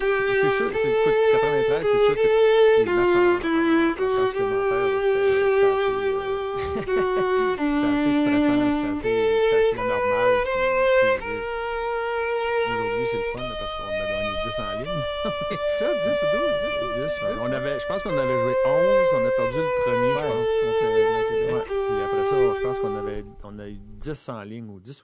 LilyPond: \new Staff \with { instrumentName = "violin" } { \time 4/4 \tempo 4 = 83 g'4 a'4. gis'8 a'4 | f'8. e'8. fis'8 g'2~ | g'4. fis'4 d'4.~ | d'8 a'4 b'4 c''4 ais'8~ |
ais'2~ ais'8 dis''4.~ | dis''8 d''2.~ d''8~ | d''4 c''2 b'4 | a'2 g'2 | }